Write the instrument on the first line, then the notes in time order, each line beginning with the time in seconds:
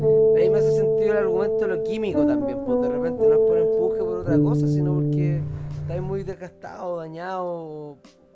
tuba
0.00 A3
2.13 D4
2.39 C#4
2.66 B3
3.17 A3
4.27 D3